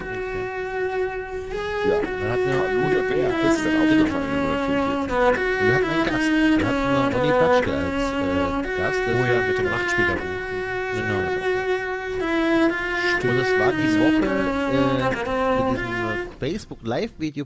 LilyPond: \new Staff \with { instrumentName = "cello" } { \time 4/4 \tempo 4 = 118 fis'2. gis'4 | fis'2~ fis'8 e'8 dis'4 | cis'2 b8 fis'4 e'8 | dis'4 cis'4 b4 cis'4~ |
cis'4 fis'2 f'4 | fis'1 | e'4 f'4 fis'4 dis'4 | cis'4. c'16 ais16 c'4 f'4 | }